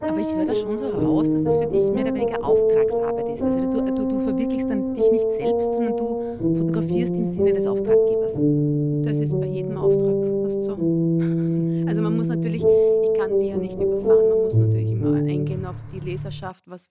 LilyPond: \new Staff \with { instrumentName = "tuba" } { \time 4/4 \tempo 4 = 124 dis'4 gis4 dis4 ais8 g8 | c'8 ais8 a4 ais4 c'4~ | c'2~ c'16 a4 ais8.~ | ais4~ ais16 e4 f4 g8.~ |
g16 a4 d2 fis8.~ | fis16 g2 e4.~ e16~ | e2 a4. g8 | fis8 g8 a4 a,4 d4 | }